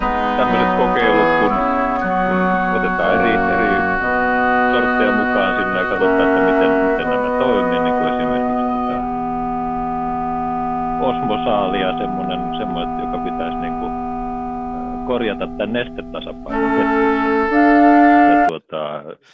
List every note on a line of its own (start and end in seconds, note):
0.00 0.48 G#3
0.00 3.00 B3
0.00 0.99 D#4
0.00 0.97 B4
0.48 0.98 F#3
0.97 1.50 E3
0.97 1.49 G#4
0.97 3.98 C#5
1.49 2.01 C#3
1.49 1.99 E4
2.00 3.00 F#3
2.00 8.98 F#4
3.00 4.00 F#2
3.00 3.99 A#3
3.99 5.98 B2
3.99 5.98 B3
3.99 5.99 D#5
5.98 6.98 A#3
5.98 6.98 C#4
5.98 7.00 E5
6.99 16.49 B3
6.99 8.01 B3
6.99 8.99 D#5
8.01 8.99 B2
8.98 16.48 E3
8.98 16.48 G4
8.98 17.49 E5
16.48 17.48 A3
16.48 17.49 C#4
16.48 18.49 A4
17.49 18.49 D4
17.49 18.49 F5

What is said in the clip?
tämmöiset kokeilut, kun, kun otetaan eri, eri sortteja mukaan sinne ja katsotaan, että miten, miten nämä toimii, niin kuin esimerkiksi tota, osmosaalia, semmoinen, semmoinen, joka pitäisi niin kuin korjata tämän nestetasapainon hetkessä. Ja tuota,